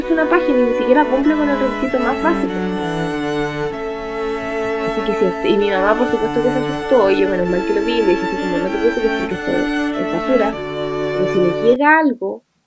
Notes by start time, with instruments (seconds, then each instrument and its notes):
0.00 cello B3, viola D#4, violin F#4 B4
0.68 viola D4
0.95 cello A3
1.23 cello G#3, violin B4 E5
1.89 cello A3, viola C#4, violin A4
2.21 cello G3
2.46 cello F#3, viola D4, violin F#5
2.82 cello E3
3.11 cello D3
3.69 cello A3, viola C#4, violin E5
5.58 viola D4, cello D4, violin F#5
6.22 cello D3
6.81 cello D4
7.44 cello C#4, viola E4, violin A5
8.35 viola D4
8.66 viola E4, violin G5
8.97 cello A3, viola C#4
9.30 viola D4, cello D4, violin F#5
9.93 cello A3, violin E5
10.24 viola C#4
10.52 cello D3, viola F#4, violin D5